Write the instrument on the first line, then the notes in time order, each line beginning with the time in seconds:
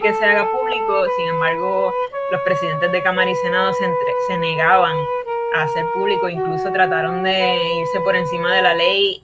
saxophone
0.00 A4
1.04 B4
2.10 C#5
3.14 B4
5.24 A#4
6.31 F#4
7.38 B4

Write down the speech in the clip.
que se haga público, sin embargo, los presidentes de Cámara y Senado se, se negaban a hacer público, incluso trataron de irse por encima de la ley